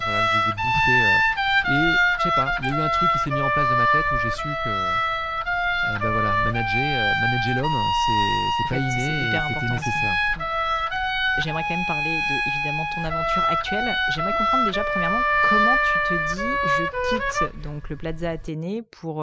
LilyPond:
\new Staff \with { instrumentName = "oboe" } { \time 4/4 \tempo 4 = 110 e''4 a''4. g''8 f''4 | e''8 f''16 g''16 e''4 d''2 | e''2 f''4 d''4 | g''2 ais''2 |
fis''2 gis''4 e''4 | fis''4 gis''2. | e''4 fis''4 e''4 d''4~ | d''2 cis''4 b'8 cis''16 d''16 | }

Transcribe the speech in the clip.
Voilà, que je les ai bouffés. et je sais pas, il y a eu un truc qui s'est mis en place dans ma tête où j'ai su que. ben voilà, manager, manager l'homme, c'est pas inné et c'était nécessaire. Hmm. J'aimerais quand même parler de évidemment ton aventure actuelle. J'aimerais comprendre déjà premièrement comment tu te dis je quitte donc le Plaza Athénée pour